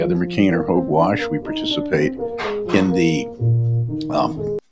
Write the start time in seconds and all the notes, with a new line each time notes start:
0.00 F3
0.50 A#3
0.72 C4
0.96 D4
1.18 A#3
1.45 D#4
1.70 D4
1.92 C4
2.18 A#3
2.41 G#3
2.65 F3
2.89 A#3
3.39 A#2
3.88 D#3
4.36 G#3